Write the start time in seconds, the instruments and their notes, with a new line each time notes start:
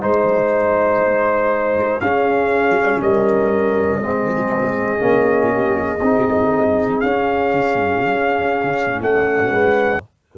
0.00 tuba G#3, trombone D#4, horn C5, trumpet C5
2.00 tuba C#4, trombone C#4, horn G#4, trumpet F5
3.00 tuba G3, horn A#4, trumpet D#5
4.00 tuba G#3, trombone C4, horn G#4
4.98 tuba A#3, trombone C#4
5.54 horn G4
5.80 horn G#4
6.02 tuba C4, trombone D#4
7.00 tuba C#4, trombone C#4, trumpet F5
9.01 tuba A3, horn A4, trumpet F#5
9.49 tuba G#3, horn B4